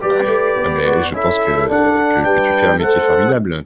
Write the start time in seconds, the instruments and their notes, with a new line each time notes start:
0.00 tuba G3, trombone G4, horn B4, trumpet D5
0.26 tuba A3
0.56 tuba B3
0.84 trombone F#4
1.12 tuba C#4, trombone E4, horn A4, trumpet E5
1.68 trombone D4, tuba D4, trumpet F#5
2.23 tuba G3, horn B4, trumpet G5
2.78 tuba A3, trombone A4, horn C5, trumpet F#5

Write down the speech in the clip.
Ah, mais je pense que, que, tu fais un métier formidable.